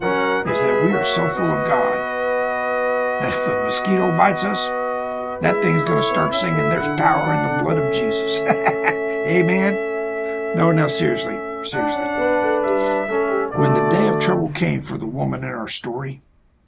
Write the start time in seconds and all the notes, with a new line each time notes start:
0.00 F#3 C#4 A#4 F#5
0.44 G#3 G#4 B4 E5
0.90 A#3 F#4 C#5
1.33 B3 B4 D#5
5.41 G#3 E4 E5
5.85 A3 A4 C#5
6.09 B3
6.31 C#4 E5
6.54 A3
6.76 D3 F#5
6.98 E3 D4
7.11 C#4
7.20 F#3 D4
7.43 D3
7.66 A3 C#4 E5
11.71 D4 F#5
11.92 C#4
12.17 B3 B4
12.42 A3
12.62 G3 E5
13.07 A3 C#4 A4
13.29 G4
13.50 D3 A3 F#4 D5